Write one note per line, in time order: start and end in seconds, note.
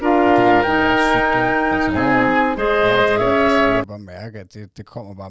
0.00 0.64 D4
0.00 0.65 F4
0.00 1.92 A#4
0.00 0.62 F5
0.62 1.94 D#4
0.62 2.56 D#4
0.62 1.90 G5
1.93 2.56 C4
1.93 2.57 G#4
1.93 2.57 G#5
2.56 3.18 G#3
2.56 3.84 G#4
2.56 3.19 C5
2.56 3.18 D#5
3.18 3.82 C#4
3.18 3.83 C#5
3.18 3.82 E5